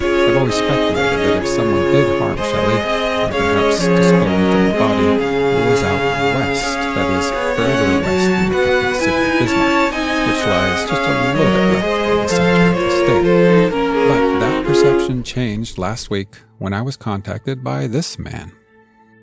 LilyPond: <<
  \new Staff \with { instrumentName = "violin" } { \time 4/4 \tempo 4 = 127 cis''4 dis''4 f''8 dis''8 cis''4~ | cis''4 dis''2 f''8 dis''8 | cis''4 dis''2 f''4~ | f''1 |
fis''4 a''4 fis''4 gis''4 | a''4 gis''4 fis''4 f''4 | dis''2 f''4 cis''4 | c''4 ais'2 gis'4 | }
  \new Staff \with { instrumentName = "violin" } { \time 4/4 gis'1~ | gis'4 c''4 dis''4 cis''4 | gis'4 ais'4 gis'2~ | gis'2 cis''2~ |
cis''2 b'2 | cis''4 dis''2 cis''4~ | cis''4 c''2~ c''8 ais'8 | a'4 ais'8 gis'8 fis'4 f'4 | }
  \new Staff \with { instrumentName = "viola" } { \time 4/4 f'4 dis'4 cis'8 dis'8 f'4~ | f'4 gis'2 gis4 | cis'2 c'4 cis'4~ | cis'2 gis'2 |
cis'4 fis'2 e'4~ | e'4 dis'4 gis'2 | ais'4 gis'4 a'4 f'4~ | f'8 dis'8 cis'4. dis'8 f'4 | }
  \new Staff \with { instrumentName = "cello" } { \time 4/4 cis'4 c'4 cis'4 cis4~ | cis4 gis4 c'4 cis'4 | f4 fis4 gis4 cis4~ | cis2 cis'4. b8 |
a8 gis8 fis4 b4 e'8 dis'8 | cis'4 c'2 cis'4 | fis4 gis4 f4 ais4 | f4 ais4. c'8 cis'4 | }
>>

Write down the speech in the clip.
I've always speculated that if someone did harm Shelly and perhaps disposed of her body, it was out west, that is, further west than the capital city of Bismarck, which lies just a little bit left of the center of the state. But that perception changed last week when I was contacted by this man.